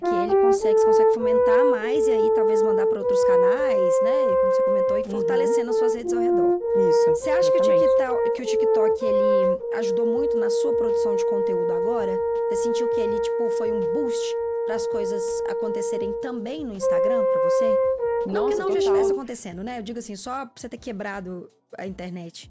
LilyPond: \new Staff \with { instrumentName = "horn" } { \time 4/4 \tempo 4 = 100 f'8 g'8 a'4 b'4 a'4~ | a'4 b'4 c''2~ | c''8 ais'4 a'8 f'4 ais'4 | c''4. ais'8 a'4 c''4 |
ais'1~ | ais'1~ | ais'1 | c''2 ais'8 gis'8 g'4 | }